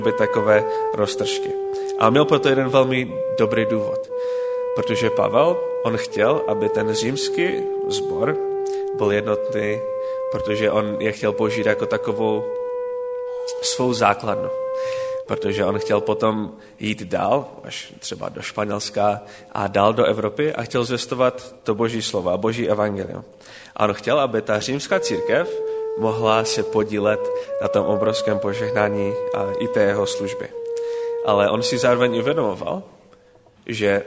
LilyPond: \new Staff \with { instrumentName = "horn" } { \time 4/4 \tempo 4 = 59 b'8 a'8 g'2 c''4 | b'2 a'4 g'4~ | g'4 c''2 b'4~ | b'2 c''4 a'4 |
c''1~ | c''1~ | c''8 ais'8 a'4. b'8 cis''4 | b'2 ais'4 b'4 | }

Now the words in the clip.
být takové roztržky. A měl proto jeden velmi dobrý důvod. Protože Pavel, on chtěl, aby ten římský sbor byl jednotný, protože on je chtěl použít jako takovou svou základnu. Protože on chtěl potom jít dál, až třeba do Španělska a dál do Evropy a chtěl zvěstovat to boží slovo a boží evangelium. A on chtěl, aby ta římská církev mohla se podílet na tom obrovském požehnání a i té jeho služby. Ale on si zároveň uvědomoval, že